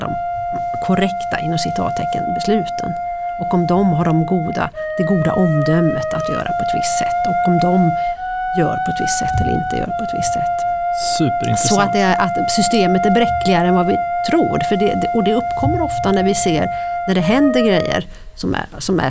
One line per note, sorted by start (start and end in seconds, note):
0.00 4.71 F5
4.73 6.44 D#5
6.44 8.15 F5
8.15 9.86 F#5
9.87 17.15 F5
17.16 18.02 D#5